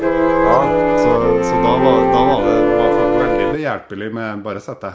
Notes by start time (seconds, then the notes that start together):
0.00 E3 E4 G#4 C5
0.59 D4 B4
1.18 F3 C4 A4
1.76 G4
2.36 D3 D4 F4 B4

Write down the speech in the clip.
Ah. Så, så da, var, da var, det, var folk veldig behjelpelige med 'bare sett deg